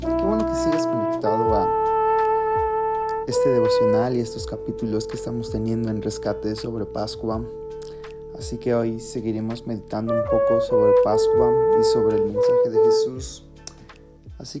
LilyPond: \new Staff \with { instrumentName = "horn" } { \time 4/4 \tempo 4 = 146 e'2. a'4~ | a'1 | b'2 a'2~ | a'1~ |
a'1~ | a'1~ | a'8 d''8 cis''4 b'4 a'4~ | a'2 b'4 a'4 | }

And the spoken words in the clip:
Qué bueno que sigas conectado a este devocional y estos capítulos que estamos teniendo en Rescate sobre Pascua. Así que hoy seguiremos meditando un poco sobre Pascua y sobre el mensaje de Jesús. Así